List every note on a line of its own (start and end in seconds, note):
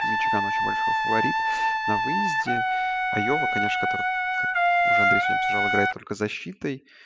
0.00 2.44 A5
2.46 4.54 F#5
4.54 5.22 F5
5.22 5.92 F#5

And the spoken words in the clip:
Мичиган очень большой фаворит на выезде. Айова, конечно, который как уже Андрей сегодня обсуждал, играет только защитой,